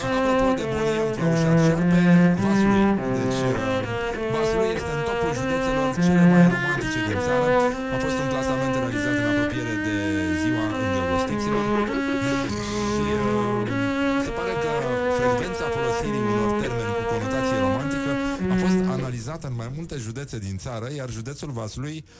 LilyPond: \new Staff \with { instrumentName = "cello" } { \time 4/4 \tempo 4 = 101 c'4 a4 e4 f4 | g4 c4 c'8 ais8 a4 | ais4 c'4 f4 f'8 dis'8 | b4 c'2 d'4 |
dis'2 c'4 gis4 | cis'4 gis2 cis'4 | ais4 b4 ais4 gis4 | ais4 c'4 cis'4 fis4 | }